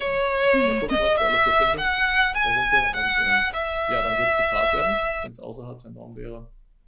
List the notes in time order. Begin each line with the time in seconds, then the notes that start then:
0.00 C#5
0.89 D#5
1.17 E5
1.77 F#5
2.34 G#5
2.93 F#5
3.53 E5